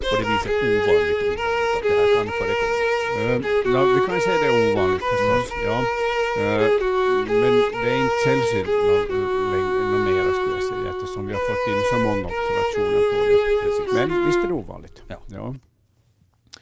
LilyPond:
\new Staff \with { instrumentName = "violin" } { \time 4/4 \tempo 4 = 132 c''8 ais'8 gis'2 ais'4 | gis'4 ais'2~ ais'8 gis'8 | fis'4 ais'4. fis'8 b'4 | ais'2~ ais'8 gis'8 fis'4 |
gis'4 ais'2 gis'4 | fis'1~ | fis'4 b'2 ais'4 | gis'2~ gis'8 fis'8 f'4 | }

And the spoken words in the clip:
på det viset ovanligt ovanligt att det här kan förekomma. Uh, No. no, vi kan säga det är ovanligt förstås. Ja. Eh, men det är inte sällsynt något mera skulle jag säga, eftersom vi har fått in så många observationer på det. Precis. Men visst är det ovanligt. Ja. Ja.